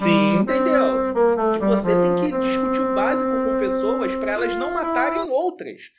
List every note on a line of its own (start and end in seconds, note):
0.00 0.43 G3
0.46 1.14 C4
1.14 1.36 A#3
1.36 1.59 A3
1.59 1.82 G3
1.83 2.28 F3
2.30 4.35 C4
4.35 4.81 F4
4.81 5.25 E4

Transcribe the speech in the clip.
Sim. Entendeu? De você tem que discutir o básico com pessoas para elas não matarem outras.